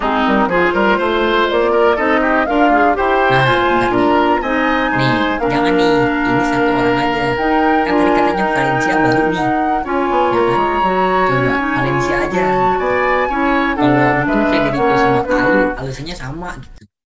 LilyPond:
<<
  \new Staff \with { instrumentName = "flute" } { \time 4/4 \tempo 4 = 122 gis'8 ais'8 c''2 d''4 | dis''4 f''4 g''4 gis''4 | ais''4 gis''2 f''4~ | f''2. g''4 |
gis''4 g''2 fis''4 | gis''4 ais''2 gis''4~ | gis''4 a''4 gis''2 | fis''4 e''4 fis''4 b'4 | }
  \new Staff \with { instrumentName = "oboe" } { \time 4/4 dis'4 gis'8 ais'8 c''4. ais'8 | a'8 g'8 f'4 c''2 | ais'4 dis''4 c''4 ais'4~ | ais'1~ |
ais'1 | cis''1~ | cis''2 d''4 cis''4 | a'4 b'4 cis''4 fis'4 | }
  \new Staff \with { instrumentName = "clarinet" } { \time 4/4 c'4 f'2. | dis'4 ais'8 gis'8 g'4 f'4~ | f'4 dis'2 d'4~ | d'2. dis'4 |
f'4 dis'2. | f'2 fis'4. dis'8 | f'4 fis'2 e'4 | d'2 cis'4 d'4 | }
  \new Staff \with { instrumentName = "bassoon" } { \time 4/4 gis8 g8 f8 g8 a4 ais4 | c'4 d'4 e'4 f'4 | d'4 c'4 gis4 ais4~ | ais2. dis'4 |
d'4 dis'4 dis4 dis'4 | cis'8 b8 ais8 gis8 fis4 cis'4 | cis4 fis4 b4 cis'4 | d'4 gis4 ais4 b4 | }
>>